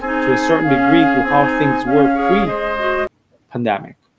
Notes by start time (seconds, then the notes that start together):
0.00 C4 D#4 G#4 G#5
0.62 C#4 F5
1.22 C4 D#4 G#5
1.84 C#4 F5
2.14 G#4 C#5
2.45 G#3 C5 D#5
2.79 F#4